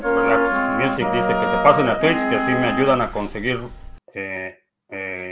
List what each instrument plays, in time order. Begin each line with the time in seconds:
0.00 bassoon A#3, clarinet C#4, oboe F4, flute C#5
0.49 bassoon G#3, clarinet C4
0.98 bassoon F#3, clarinet A#3, oboe A#4, flute D#5
1.99 bassoon G#3, clarinet C4, oboe G#4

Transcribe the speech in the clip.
Relax Music dice que se pasen a Twitch, que así me ayudan a conseguir que